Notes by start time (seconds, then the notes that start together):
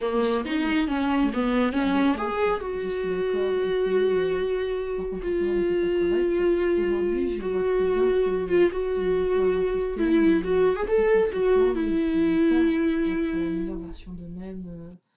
0.01 A#3
0.45 D#4
0.87 C#4
1.33 B3
1.72 C#4
2.17 G#4
2.60 F#4
5.22 F4
7.40 F#4
8.48 F4
8.71 F#4
9.98 E4
10.44 F#4
10.75 G#4
10.87 A4
11.32 F#4
11.74 E4